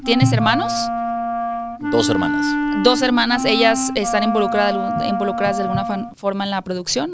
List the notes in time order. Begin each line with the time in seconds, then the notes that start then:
0.00 C4
0.35 A#3
1.79 D4
3.27 C4
3.98 A#3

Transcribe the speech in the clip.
¿Tienes hermanos? Dos hermanas. Dos hermanas, ¿ellas están involucradas, involucradas de alguna forma en la producción?